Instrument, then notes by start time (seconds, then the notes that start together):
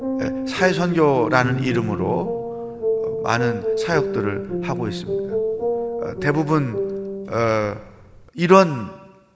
tuba
0.00 C4
0.57 G3
0.83 F3
1.11 D#3
1.42 C3
1.68 F3
2.24 A#3
2.80 A3
3.36 A#3
3.61 A3
3.92 G3
4.49 F3
5.06 G3
5.29 A3
5.59 A#3
6.15 F#3
6.72 G3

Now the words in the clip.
사회선교라는 이름으로 어, 많은 사역들을 하고 있습니다. 어, 대부분 어, 이런